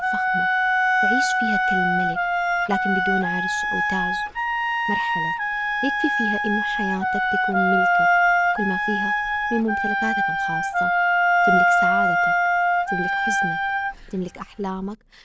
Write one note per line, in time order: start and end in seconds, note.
0.00 2.14 F#5
2.14 2.68 F5
2.68 3.22 F#5
3.22 4.29 G#5
4.34 5.38 A#5
5.38 6.98 G#5
6.99 7.52 F#5
7.52 8.55 F5
8.55 9.62 G#5
9.66 10.72 G5
10.72 12.85 F5
12.85 13.92 G5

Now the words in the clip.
فخمة تعيش فيها كالملك لكن بدون عرش أو تاج. مرحلة يكفي فيها إنه حياتك تكون ملكك كل ما فيها من ممتلكاتك الخاصة. تملك سعادتك تملك حزنك تملك أحلامك